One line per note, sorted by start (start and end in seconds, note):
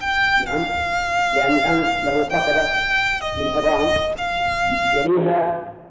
0.00 0.46 G5
0.46 2.29 F5
2.29 3.21 G5
3.21 4.13 D#5
4.17 5.07 F5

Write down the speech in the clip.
نعم. لأن الأنف له قصبة من عظام يليها